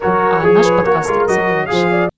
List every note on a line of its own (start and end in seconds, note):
0.00 0.42 F#3
0.00 0.44 F#4
0.00 0.41 A#4
0.00 1.27 C#5
0.41 0.84 F3
0.41 0.62 G#4
0.41 0.85 G#4
0.62 0.82 B4
0.82 1.06 A#3
0.82 1.06 F#4
0.82 1.67 A#4
1.07 1.28 G#3
1.07 1.28 F4
1.27 1.70 F#3
1.27 1.67 F#4
1.27 1.65 D#5
1.65 2.09 F3
1.65 2.09 G#4
1.65 2.08 F5
1.72 1.90 C5
1.90 2.09 D5